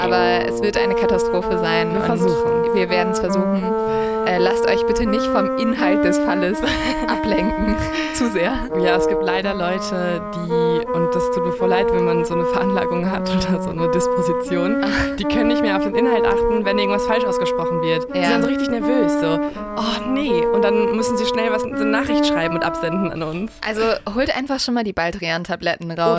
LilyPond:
\new Staff \with { instrumentName = "bassoon" } { \time 4/4 \tempo 4 = 83 ais,4 ais4 a4 ais4 | a8 g8 a4 ais4 c'4 | d'4 dis'2. | dis4 gis4. ais8 b4 |
ais4 b4 fis4 b4 | cis'4 d'4 ais4 b4~ | b4 cis'4 d'4 gis4 | ais4 b4 cis'8 d'8 e'4 | }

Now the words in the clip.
Aber es wird eine Katastrophe sein. Wir und versuchen's. Wir werden es versuchen. Äh, lasst euch bitte nicht vom Inhalt des Falles ablenken. Zu sehr. Ja, es gibt leider Leute, die, und das tut mir voll leid, wenn man so eine Veranlagung hat oder so eine Disposition, die können nicht mehr auf den Inhalt achten, wenn irgendwas falsch ausgesprochen wird. Ja. Sie sind dann so richtig nervös, so, oh nee. Und dann müssen sie schnell was, so eine Nachricht schreiben und absenden an uns. Also holt einfach schon mal die Baldrian-Tabletten raus.